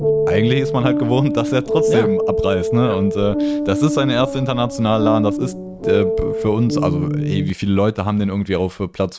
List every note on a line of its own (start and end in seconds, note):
0.00 0.81 A3
0.81 1.64 D4
1.66 3.31 A3
3.31 4.15 D4
4.18 4.97 C#4
4.97 5.38 D4
5.38 5.80 F#3
5.82 6.65 A3
6.65 7.48 D3